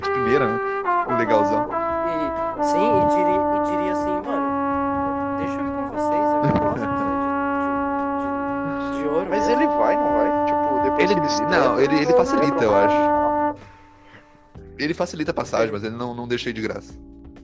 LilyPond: \new Staff \with { instrumentName = "trombone" } { \time 4/4 \tempo 4 = 142 g'2 f'8 e'8 d'4 | e'2 d'2~ | d'2 cis'2~ | cis'2 d'2 |
cis'1~ | cis'2 d'2~ | d'1 | cis'8 b8 cis'4 d'2 | }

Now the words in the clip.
de primeira, né? Legalzão. E sim, e diria, e diria assim, mano, deixa eu ir com vocês, eu não gosto de você de, de, ouro. Mas mesmo. ele vai, não vai? Tipo, depois Ele- eles não, ele- ele facilita, eu acho. ele fala, "Pô, Ele facilita a passagem, mas ele não, não deixei de graça.